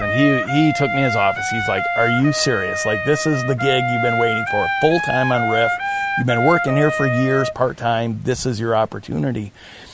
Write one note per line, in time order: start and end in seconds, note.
0.00 0.44 D#5
0.46 1.35 F5
1.35 1.76 F#5
1.76 2.20 F5
2.23 3.56 D#5
3.58 4.46 F5
4.46 4.90 G5
4.90 5.34 G#5
5.34 5.78 F5
5.78 6.23 G5
6.27 6.67 F5
6.67 7.56 D#5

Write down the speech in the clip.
And he, he took me in his office. He's like, Are you serious? Like, this is the gig you've been waiting for. Full time on Riff. You've been working here for years, part time. This is your opportunity.